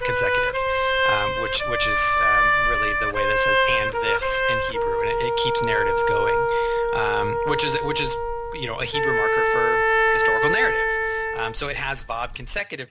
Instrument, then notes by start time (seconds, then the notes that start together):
oboe
0.00 B4
0.52 C5
1.58 D5
3.13 C5
3.92 A#4
4.21 C5
4.73 A#4
8.92 A4